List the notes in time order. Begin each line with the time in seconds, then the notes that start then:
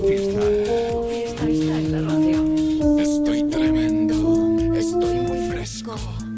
0.00 G3
0.32 G#3
0.67 A#3
1.39 D#3
2.08 D#4
2.79 D4
3.51 D#4
4.23 E4
4.92 F4